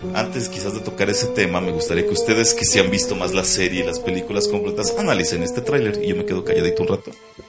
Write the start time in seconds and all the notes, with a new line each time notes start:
0.01 F#3
1.07 B3
1.62 A#3
1.89 G#3
2.14 A#3
2.70 B3
3.21 F#3
3.76 B3
4.02 A#3
4.29 G#3
4.83 A#3
5.36 B3
5.63 A3
5.88 G#3
6.45 A3